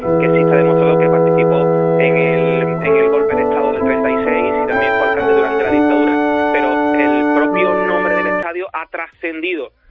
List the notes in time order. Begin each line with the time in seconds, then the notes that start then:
0.00 E3 B3 G#4 E5
2.83 A3 C#4 A4
3.28 B3 D4
3.78 C4 E4
4.22 B3 D4
4.70 C#4 E4 G5
5.17 A3 C#4 F#5
5.64 D4
7.51 F#3 D5